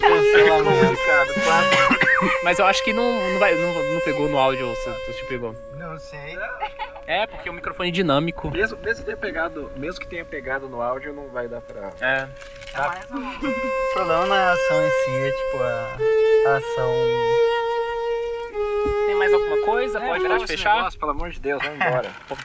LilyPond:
\new Staff \with { instrumentName = "violin" } { \time 4/4 \tempo 4 = 94 gis'4 ais'8 c''8 cis''4 c''4~ | c''1~ | c''8 cis''2.~ cis''8~ | cis''1~ |
cis''1~ | cis''4 c''2.~ | c''4 a'4 ais'2~ | ais'4 gis'2~ gis'8 fis'8 | }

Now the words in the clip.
Cancelamento. comunicado, quatro. Mas eu acho que não, não, vai, não, não pegou no áudio, se se te pegou. Não sei. É, porque o microfone é dinâmico. Mesmo, mesmo, que tenha pegado, mesmo que tenha pegado no áudio, não vai dar pra. É. O problema não é a ação em si, é tipo a, a ação. Tem mais alguma coisa? pode grava pode esse fechar? negócio, pelo amor de Deus, vai embora.